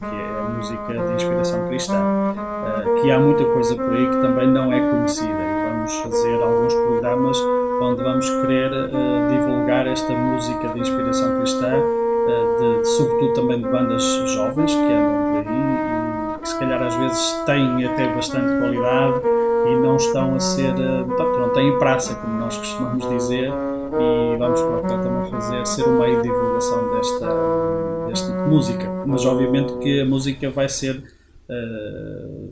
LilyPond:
\new Staff \with { instrumentName = "bassoon" } { \time 4/4 \tempo 4 = 64 gis4 f4 g8 gis8 ais4 | c'4 d'8 dis'4 ais4 b8~ | b8 c'4 d'4 dis'4 c'8~ | c'8 ais2 c'4 d'8~ |
d'8 dis'4 e'4. dis'8 cis'8 | b8 ais4 fis4 b4 gis8~ | gis8 b,8 cis8 dis8 e8 fis8 gis8 ais8 | b4 e4 fis4 b,4 | }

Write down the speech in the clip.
que é a música de inspiração cristã. Uh, que há muita coisa por aí que também não é conhecida e vamos fazer alguns programas onde vamos querer uh, divulgar esta música de inspiração cristã eh, de, de, sobretudo também de bandas jovens que andam por aí e que se calhar às vezes têm até bastante qualidade e não estão a ser, eh, portanto, não têm praça, como nós costumamos dizer, e vamos procurar também fazer, ser o meio de divulgação desta, deste tipo de música. Mas obviamente que a música vai ser, uh,